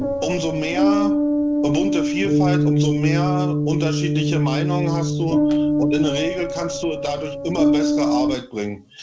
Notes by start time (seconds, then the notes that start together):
0.00 C#4
0.75 D4
2.24 D3
5.30 D4
6.03 C#4
7.56 D4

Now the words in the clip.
Umso mehr bunte Vielfalt, umso mehr unterschiedliche Meinungen hast du und in der Regel kannst du dadurch immer bessere Arbeit bringen.